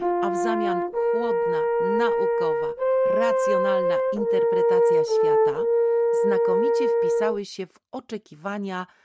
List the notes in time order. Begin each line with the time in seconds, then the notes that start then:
0.00 F4
0.93 A#4
2.77 C5
4.17 A#4
5.07 A4
5.54 A#4